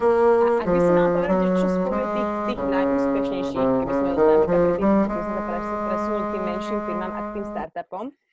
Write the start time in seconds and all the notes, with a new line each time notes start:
0.00 A#3
0.65 F3
1.27 F#3
1.90 G#3
2.56 C#3
3.53 C3
3.85 C#3
4.15 D#3
4.46 F3
4.80 G3
5.07 G#3